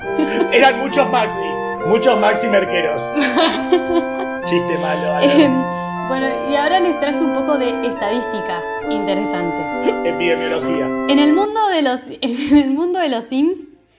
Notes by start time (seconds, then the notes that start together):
0.00 G3 E4 A#4 G5
0.88 F3 F4 A4 A5
1.33 G3 A#4
1.77 A3 C5 F5
2.65 A#3 D5 G5
3.53 C4 E4 C5
4.41 F3 F4 A5
5.95 E5
6.16 A#3 D5 G5
7.06 C4 E4 C5
7.50 A#4
7.93 C#4 A4 A5
8.81 D4 F5
9.71 B3 G4
10.60 C4 E5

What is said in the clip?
Maxis. Eran muchos Maxi. Muchos Maxi merqueros. Chiste malo. Alan. Bueno, y ahora les traje un poco de estadística interesante. Epidemiología. En el mundo de los, en el mundo de los Sims